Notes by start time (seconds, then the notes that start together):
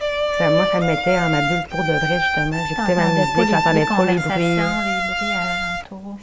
0.00 D5
0.81 F5
1.70 G5
2.51 A5
4.16 F5